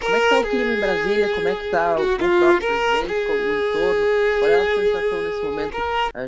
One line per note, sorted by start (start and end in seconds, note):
0.01 0.43 A#4
0.43 1.96 G#4
1.96 2.18 F#4
2.20 2.60 F4
2.60 3.04 A#4
3.08 5.70 G#4
5.72 6.11 A#4